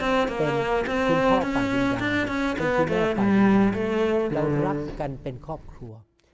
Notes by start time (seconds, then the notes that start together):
0.00 C4
0.28 A#3
0.86 C4
1.41 C#4
1.99 D4
2.27 C#4
2.58 B3
2.88 A3
3.16 G3
3.73 A3
4.30 D3